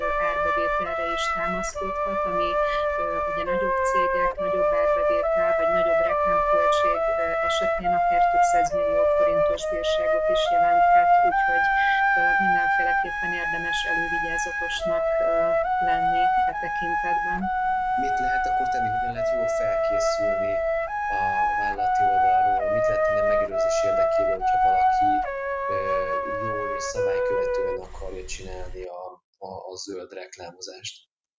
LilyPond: \new Staff \with { instrumentName = "flute" } { \time 4/4 \tempo 4 = 69 d''4 e''4 d''2 | c''4 d''4 e''4 d''4 | e''4 f''4 d''4 dis''4 | f''4 g''2 gis''4~ |
gis''4 e''4 fis''4 gis''4 | fis''2 e''2 | gis''4 fis''4 dis''4 e''4 | fis''4 cis''2 b'4 | }